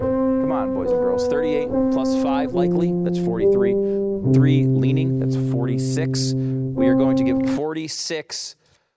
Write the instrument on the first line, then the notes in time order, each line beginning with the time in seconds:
tuba
0.00 C4
0.84 B3
1.70 C4
2.52 F3
3.38 G3
4.24 C3
6.76 C4